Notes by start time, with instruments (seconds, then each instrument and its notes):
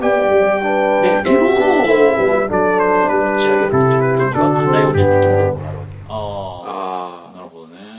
0.00 tuba B3, trombone G4, horn D5, trumpet G5
0.29 tuba G3
0.62 trombone D4, horn B4
1.23 trombone C4, tuba C4, horn G4, trumpet E5
1.56 tuba B3, trombone D4
1.85 tuba A3, trombone E4, horn C5
2.17 tuba G3, horn B4
2.48 tuba F#3, trombone D4, horn A4, trumpet D5
2.79 trumpet C5
3.08 tuba G3, horn G4, trumpet B4
3.69 tuba C3, trombone E4, trumpet A4
4.01 trumpet B4
4.19 trumpet C5
4.32 tuba D3, trombone D4, horn F#4, trumpet A4
4.64 trombone C4
4.93 tuba G2, trombone B3, horn D4, trumpet G4